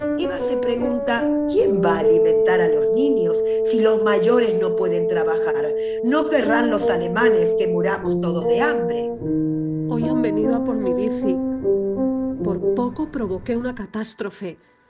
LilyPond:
\new Staff \with { instrumentName = "tuba" } { \time 4/4 \tempo 4 = 150 d'8 cis'8 b4 cis'4 d'4 | g4 a2.~ | a1~ | a1 |
d'4 ais4 a2 | f4 ais2 dis4~ | dis4 dis'4 c'4 b4 | c'4 g4 c'4 f8 g8 | }